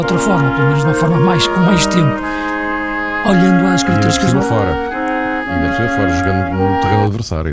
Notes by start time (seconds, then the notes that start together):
0.00 A#2 C#4 F4 A#4
0.57 A#3
0.82 D#4 C5
1.09 F4 A#4 C#5
1.38 G#3
1.61 G3 D#4 D#5
2.17 G#3 G#4 C5
3.26 C#4 F5
3.83 C4
4.32 A#3 F#5
4.39 A#4
4.89 C4 D#4 G#4
5.45 C#4 F5
6.51 A#3 A#4 G5